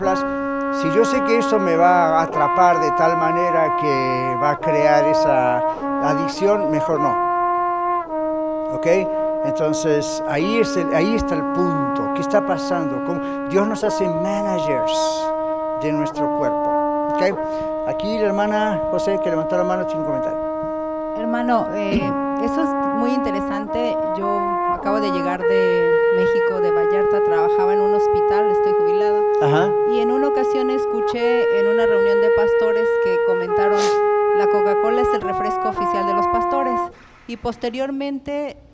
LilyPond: \new Staff \with { instrumentName = "trombone" } { \time 4/4 \tempo 4 = 52 cis'2 f'2 | dis'4 cis'8 dis'8 f'4 dis'4~ | dis'4 cis'2. | dis'2 d'4 dis'4~ |
dis'2. cis'4~ | cis'8 dis'8 f'8 cis'8 ais'4 gis'4~ | gis'2. ais'4~ | ais'4 gis'4. fis'8 f'4 | }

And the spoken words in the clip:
Blas, si yo sé que eso me va a atrapar de tal manera que va a crear esa adicción, mejor no. ¿Ok? Entonces, ahí, es el, ahí está el punto. ¿Qué está pasando? Dios nos hace managers de nuestro cuerpo. ¿Ok? Aquí la hermana José, que levantó la mano, tiene un comentario. Hermano, eh, eso es muy interesante. Yo acabo de llegar de México, de Vallarta, trabajaba en un hospital, estoy jubilada. Ajá. Y en una ocasión escuché en una reunión de pastores que comentaron, la Coca-Cola es el refresco oficial de los pastores. Y posteriormente,